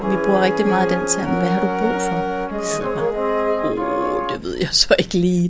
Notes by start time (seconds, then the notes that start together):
0.00 E3 C#4 G#4 G#5
0.63 F3
1.24 F#3 A#4 F#5
2.49 G#3 G#4 D#5
2.80 C4 C#5
2.98 A#3
3.12 C4 D#5
3.74 C#3 F4 C#5